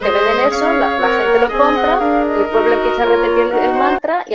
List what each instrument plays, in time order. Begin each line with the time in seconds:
0.00 bassoon G#3, clarinet G#4, oboe C5, flute D#5
0.50 bassoon C#4, oboe C#5, flute F5
0.97 bassoon C4, clarinet A#4, flute F#5
1.25 bassoon A#3
1.47 bassoon C4, clarinet G#4, oboe D#5, flute G#5
1.75 flute F#5
1.99 bassoon D4, oboe A#4, flute F5
2.26 flute D#5
2.50 bassoon D#4, clarinet F#4
2.97 bassoon A#3, clarinet F4, flute C#5
3.50 bassoon D#4, clarinet F#4, flute F#5
3.73 oboe C5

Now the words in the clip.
Te venden eso, la gente lo compra, el pueblo empieza a repetir el mantra y